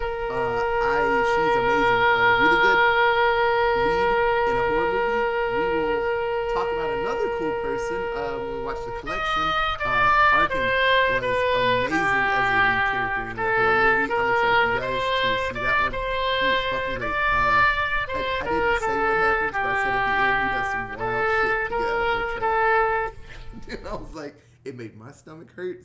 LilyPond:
\new Staff \with { instrumentName = "oboe" } { \time 4/4 \tempo 4 = 83 ais'1~ | ais'1~ | ais'1~ | ais'8 dis''4 d''4 c''4 b'8~ |
b'8 g'2 a'4 ais'8~ | ais'8 c''4 d''8 c''4. d''8~ | d''4 c''8 ais'8 a'4 g'4~ | g'4 a'4 ais'4 a'4 | }